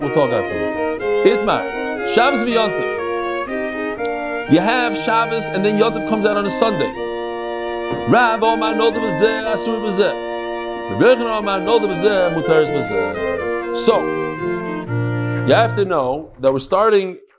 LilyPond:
<<
  \new Staff \with { instrumentName = "trumpet" } { \time 4/4 \tempo 4 = 121 dis''2 f''4 fis''4 | f''4 dis''4 cis''4 dis''4 | f''4 g''2.~ | g''4 a''4 ais''2~ |
ais''4 g''4 a''4 ais''4~ | ais''2. g''4~ | g''4 f''4. dis''8 d''8 c''8~ | c''2 ais'2 | }
  \new Staff \with { instrumentName = "violin" } { \time 4/4 ais'4 gis'8 ais'8 c''4 ais'4 | gis'8 cis''8 ais'4. cis''8 g'8 dis'8 | ais'1~ | ais'4 c''4 d''2~ |
d''4 ais'4 c''4 d''4~ | d''2. ais'4 | dis''8 d''8 c''8 a'8 ais'8 c''8 f'4 | g'4 f'8 dis'8 d'2 | }
  \new Staff \with { instrumentName = "horn" } { \time 4/4 fis'8 f'8 dis'4 gis'4 cis'8 dis'8 | f'4 fis'4 f'4 dis'8 gis'8 | d'4 dis'2.~ | dis'2 f'2~ |
f'4 dis'2 f'4~ | f'2. dis'4~ | dis'4 f'8 dis'8 d'8 c'8 ais4~ | ais4 a4 f2 | }
  \new Staff \with { instrumentName = "tuba" } { \time 4/4 dis'8 cis'8 c'8 ais8 gis4 ais8 c'8 | cis'8 ais8 fis8 gis8 ais4 c'4 | ais4 dis'4 dis2 | dis'8 d'8 c'4 ais2~ |
ais4 dis'8 d'8 c'4 ais4~ | ais2. dis'8 d'8 | c'8 ais8 a8 f8 g8 a8 ais4 | dis4 f4 ais,2 | }
>>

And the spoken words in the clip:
We'll talk afterwards. Itmar Shabbos v'yontif. You have Shabbos, and then Yontif comes out on a Sunday. Rav Omar nolde b'zeh asur b'zeh. Rabbi Yochanan Omar nolde b'zeh mutaris b'zeh. So you have to know that we're starting